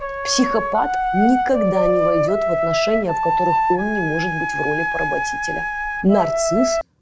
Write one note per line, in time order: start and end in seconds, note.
0.00 0.74 C#5
0.74 1.50 F#5
1.52 2.27 D5
2.27 3.03 E5
3.07 3.77 A5
3.77 6.05 G#5
6.08 6.81 E5